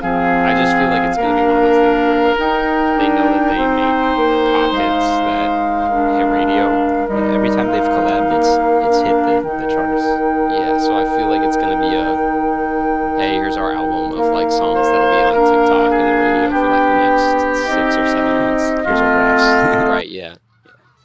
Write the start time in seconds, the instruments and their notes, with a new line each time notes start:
0.00 bassoon F3, clarinet C4, oboe G#4, flute F5
1.16 bassoon A#3, clarinet D4, oboe A#4
2.36 clarinet D#4, bassoon D#4, flute G5
2.96 bassoon D4
3.55 bassoon C4, oboe C5
4.16 bassoon A#3
4.71 bassoon G#3, flute F5
5.88 clarinet D4, oboe A#4
7.08 bassoon G3, clarinet D#4, flute D#5
7.65 bassoon G#3, flute F5
8.28 bassoon A#3
8.87 clarinet D4
9.43 bassoon D#3, clarinet D#4, flute G5
14.15 bassoon A#3, flute F5
14.74 oboe C5
15.33 clarinet D4, oboe A#4
15.90 oboe G#4
16.50 bassoon B3, oboe G4, flute G5
17.65 bassoon C4, clarinet D#4, flute D#5
18.83 bassoon A3, clarinet C4, oboe F4